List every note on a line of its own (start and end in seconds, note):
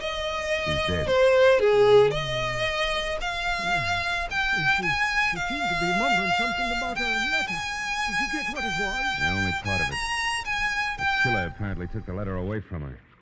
0.00 1.06 D#5
1.06 1.59 C5
1.59 2.11 G#4
2.11 3.18 D#5
3.21 4.28 F5
4.30 4.82 G5
4.82 5.35 G#5
5.35 6.95 F5
6.95 7.47 G5
7.47 8.54 G#5
8.55 9.62 G5
9.65 9.91 G#5
9.91 10.44 A#5
10.45 10.97 G#5
10.97 11.51 G5